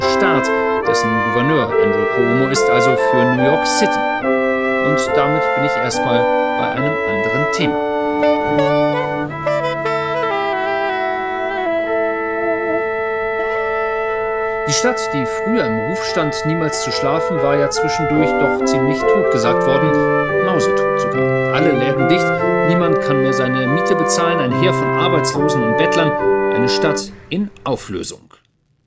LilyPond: <<
  \new Staff \with { instrumentName = "trumpet" } { \time 4/4 \tempo 4 = 71 c''4 d''4 e''4 f''8 a''8 | g''4 e''4 f''4 g''4 | e''4 fis''2 e''4~ | e''1~ |
e''1~ | e''4 f''4 e''4 d''4~ | d''4 e''8 f''16 g''16 f''8 e''8 d''4~ | d''4 c''4 d''4 b'4 | }
  \new Staff \with { instrumentName = "horn" } { \time 4/4 g'8 a'8 ais'2 c''4 | d''4 c''2 b'4 | a'2~ a'8 b'8 cis''4~ | cis''1~ |
cis''1 | b'4 a'8 g'4 c''4. | b'4 c''2. | b'4 g'4 a'4 g'4 | }
  \new Staff \with { instrumentName = "trombone" } { \time 4/4 e'4 f'4 g'4 f'8 e'8 | d'4 g'4 a'4 d'4 | e'4 d'2 e'4~ | e'2 a'2~ |
a'1~ | a'8 gis'8 a'8 d'8 e'8 f'16 g'16 a'4 | g'2~ g'8 a'8 g'4 | f'4 e'4 d'2 | }
  \new Staff \with { instrumentName = "tuba" } { \time 4/4 c'4 ais4 a8 g8 a4 | b4 c'4 a4 b4 | cis'4 d'4 d4 a4~ | a1~ |
a1~ | a4. b8 c'8 a8 f8 d8 | g4 c8 d8 e8 f8 g4~ | g4 c4 fis4 g4 | }
>>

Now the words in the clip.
Staat, dessen Gouverneur Andrew Cuomo ist, also für New York City. Und damit bin ich erstmal bei einem anderen Thema. Die Stadt, die früher im Ruf stand, niemals zu schlafen, war ja zwischendurch doch ziemlich totgesagt worden. Mausetot sogar. Alle Läden dicht, niemand kann mehr seine Miete bezahlen, ein Heer von Arbeitslosen und Bettlern, eine Stadt in Auflösung.